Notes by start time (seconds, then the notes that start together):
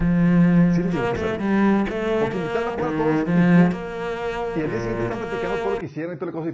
0.00 F3
0.92 A#3
1.16 A3
1.39 G3
1.89 A3
2.31 A#3
2.81 D#3
3.26 F3
3.71 A#3
4.65 A#2
5.12 A#3